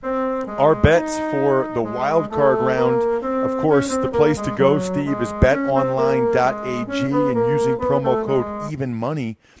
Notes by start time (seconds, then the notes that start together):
0.02 C4
0.46 G#3
0.92 D#4
1.83 G#3
2.29 A3
2.75 A#3
3.21 C4
3.68 C#4
3.88 C4
4.12 A#3
4.36 G#3
4.58 F#3
5.05 G#3
5.49 C#4
5.74 C4
5.96 A#3
6.43 G#3
6.86 C#4
7.11 B3
7.33 A#3
7.78 B3
8.02 A3
8.25 G#3